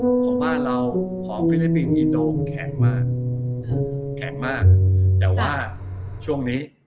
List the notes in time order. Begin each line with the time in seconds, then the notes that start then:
0.00 B3
0.92 F#3
1.38 E3
1.87 D#3
2.33 C#3
2.78 B2
3.70 C#3
4.59 F#2